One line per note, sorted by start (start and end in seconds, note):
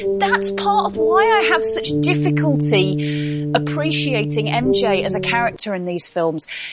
0.00 0.92 G3
0.95 1.86 A3
1.86 4.63 D3
4.63 5.07 G3
5.07 5.53 F#3